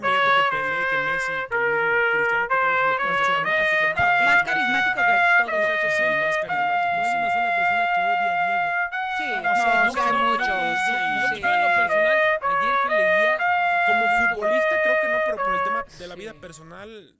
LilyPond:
\new Staff \with { instrumentName = "trumpet" } { \time 4/4 \tempo 4 = 121 cis''4 c''2 ais'4~ | ais'4 c''4 cis''4 dis''4 | f''4 fis''4 f''4 dis''4~ | dis''4 f''2.~ |
f''2 fis''4 f''4 | cis''4 fis''2 f''4 | dis''4 cis''4 dis''4 f''4~ | f''4 dis''2 cis''4 | }